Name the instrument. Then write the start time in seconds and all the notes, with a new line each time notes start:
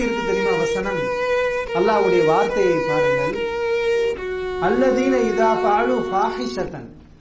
violin
0.00 A#4
0.83 B4
1.67 A#4
2.49 B4
3.33 A#4
4.16 F#4